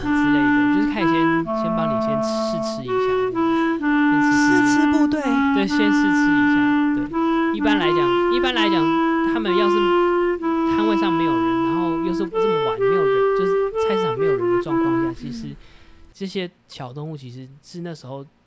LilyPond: \new Staff \with { instrumentName = "clarinet" } { \time 4/4 \tempo 4 = 127 d'2 e'4 a4~ | a2 fis'4 e'4 | d'2. cis'4 | d'2. e'4 |
d'8 f'4. e'2 | f'2 e'2~ | e'2 a'4 g'4~ | g'4 a'4 g'8 f'8 e'4 | }